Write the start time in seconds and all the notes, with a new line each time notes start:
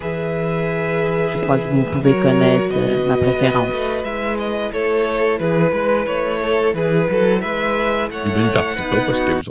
0.00 E3 G#4 B4 E5
2.02 F#3 F#4 A#4 C#5
2.69 B2 B4 D#5
3.37 B3
3.71 A3
4.03 G#3 E4 E5
4.38 D#5
4.72 A3 A4 C#5
5.38 E3 G#4 B4
5.72 G#3 B4
6.06 A3 C#5
6.42 A4
6.73 E3 G#4 B4
7.10 F#3 A4
7.41 G#3 B4 E5
8.09 A3 C#5 F#5
8.75 B3 D#4 B4
9.10 F#4